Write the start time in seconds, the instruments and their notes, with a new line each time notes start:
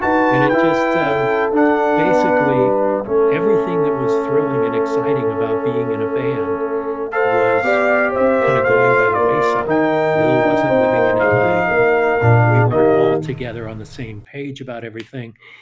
0.00 tuba D#4, trombone F#4, horn B4, trumpet A5
0.48 tuba E4, trombone E4, trumpet G5
1.01 tuba C#4, horn A4
1.52 tuba D4, trombone D4, trumpet F#5
2.03 tuba B3, horn B4
2.52 tuba G3, trumpet E5
3.04 tuba A3, trombone C#4, horn A4
7.11 trombone A4, horn C5, trumpet F5
7.62 tuba B3, trombone G4, horn D5
8.10 horn C5, trumpet E5
8.17 tuba C4
8.40 tuba A#3
8.63 tuba A3, trombone F4, trumpet F5
9.13 tuba A#3, horn A#4, trumpet D5
9.65 tuba D#3, trombone D#4, trumpet G5
10.15 tuba D#4
10.41 tuba D4
10.66 tuba C4, horn C5
10.94 tuba A#3
11.19 tuba G#3, trumpet F5
11.42 tuba F3
11.67 tuba A#3, horn A#4
12.21 tuba A#2, trombone D4
12.46 horn G#4
12.70 tuba D#3, trombone A#3, horn G4, trumpet D#5